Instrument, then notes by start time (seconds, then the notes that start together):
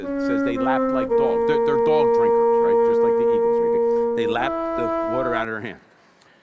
bassoon
0.00 C#4
0.54 C4
1.08 A#3
4.36 E4